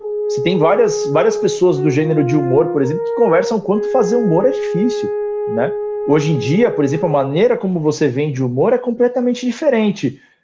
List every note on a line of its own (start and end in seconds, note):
0.00 1.62 G#4
1.64 1.99 F#4
1.99 2.80 F4
2.81 3.62 A#4
3.62 7.67 G#4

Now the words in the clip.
Você tem várias, várias pessoas do gênero de humor, por exemplo, que conversam quanto fazer humor é difícil, né? Hoje em dia, por exemplo, a maneira como você vende humor é completamente diferente.